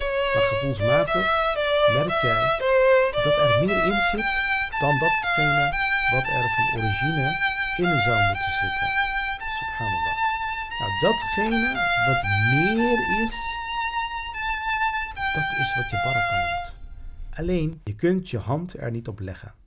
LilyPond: \new Staff \with { instrumentName = "violin" } { \time 4/4 \tempo 4 = 115 cis''4. d''8 e''4 d''4 | e''4 c''4 d''4 e''8 f''8 | g''4 a''4 f''4 g''4 | a''4 g''2 f''4 |
g''2 a''2~ | a''8 ais''4 a''8 g''8 f''4 g''8~ | g''8 a''4 ais''2 a''8~ | a''4 g''4. f''4. | }